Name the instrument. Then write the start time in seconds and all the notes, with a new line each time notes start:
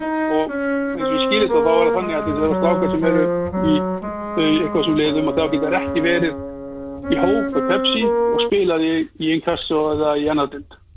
bassoon
0.00 D#4
0.48 C#4
0.99 C4
1.48 A#3
2.00 G#3
2.49 F#3
3.00 F3
3.51 F#3
4.01 G#3
5.02 C#3
7.01 C#4
7.50 C4
8.00 A#3